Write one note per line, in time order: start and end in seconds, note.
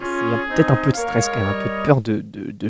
0.00 0.47 C#4
0.00 0.46 F4
0.00 0.94 G#4
0.00 0.46 C#5
0.47 0.95 C4
0.47 0.95 D#4
0.47 0.92 D#5
0.92 1.19 A#3
0.92 1.90 A#4
0.92 1.90 C#5
0.92 1.39 F5
1.19 1.42 G#3
1.42 1.89 G3
1.42 1.90 D#5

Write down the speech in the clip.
C'est peut-être un peu de stress quand même, un peu de peur de, de- de